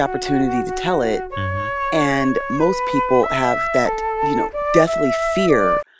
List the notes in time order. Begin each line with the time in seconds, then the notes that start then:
0.03 F#4
1.30 C#5
2.59 B4
3.23 E5
3.85 A4
4.53 D5
4.86 E5
5.48 D5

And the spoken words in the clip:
opportunity to tell it, hmm and most people have that, you know, deathly fear